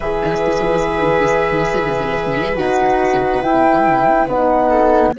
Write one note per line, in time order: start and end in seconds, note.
0.00 2.57 E3
0.00 2.56 G#4
0.00 4.69 B4
0.00 2.57 E5
2.56 3.43 D#4
2.56 3.42 F#4
2.56 3.41 F#5
3.41 4.28 E4
3.41 4.27 E4
3.41 4.27 G5
4.27 5.12 B3
4.27 5.12 D#4
4.27 5.12 F#5
4.69 5.12 A4